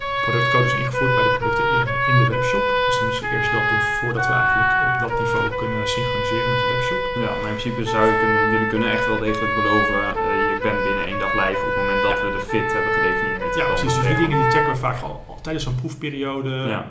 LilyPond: \new Staff \with { instrumentName = "oboe" } { \time 4/4 \tempo 4 = 130 cis''2 b'4 ais'4 | cis''4 b'2 gis'4~ | gis'4 fis'2 ais'4 | b'1~ |
b'4 a'2 b'4 | cis''2 a'4 b'4 | cis''4 b'2 a'4~ | a'4 b'4 a'8 gis'8 a'4 | }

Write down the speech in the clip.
productcodes ingevoerd bij de producten in de webshop. Dus dan moeten ze eerst dat doen voordat we eigenlijk op dat niveau kunnen synchroniseren met de webshop. Ja, maar in principe zou je kunnen, jullie kunnen echt wel degelijk beloven, uh, je bent binnen één dag live op het moment dat ja. we de fit hebben gedefinieerd. Ja, precies. Dus die dingen die checken we vaak al, al tijdens zo'n proefperiode, ja.